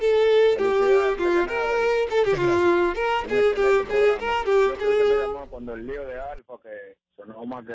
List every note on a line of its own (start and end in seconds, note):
0.00 0.58 A4
0.58 1.17 G4
1.18 1.47 F4
1.48 2.07 A#4
2.10 2.24 A4
2.24 2.37 G4
2.37 2.95 F4
2.95 3.25 A#4
3.29 3.56 G#4
3.56 3.85 G4
3.89 4.19 G#4
4.19 4.45 A#4
4.45 4.75 G4
4.79 5.39 G#4